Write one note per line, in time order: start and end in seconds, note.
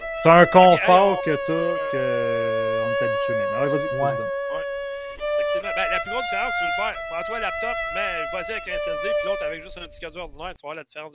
0.00 0.83 E5
0.83 5.17 C#5
5.19 5.62 D5
5.63 6.05 E5
6.05 6.92 F5
6.93 8.67 E5
8.69 9.56 D5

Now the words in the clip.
sûr. T'as un confort on- que t'as euh, qu'on est habitué maintenant. Ouais, vas-y. Ouais. Effectivement. Ben, la plus grosse différence, tu veux le faire, prends-toi un laptop, mais vas-y avec un SSD, puis l'autre avec juste un disque dur ordinaire, tu vas voir la différence